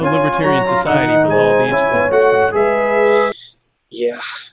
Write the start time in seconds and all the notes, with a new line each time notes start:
0.00 C#4 F4 C#5 G#5
0.42 F#3 F#4 A#5
0.66 F4
0.85 D#3 D#4 D#5 F#5
1.27 G#3 C5 G#5
1.68 C#4 E4 C#5
1.91 B3
2.10 A3 F#4 F#5
2.51 G#3 G#4 B4 E5